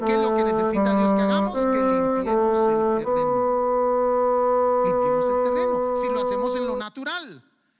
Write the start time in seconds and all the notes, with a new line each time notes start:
0.00 A3
0.73 G3
1.53 C4
2.24 A3
3.03 B3